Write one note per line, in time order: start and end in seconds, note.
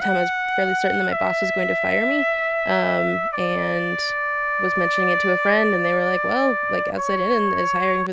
0.00 1.11 F#5
1.11 3.32 E5
3.32 6.93 D5
6.95 8.07 C#5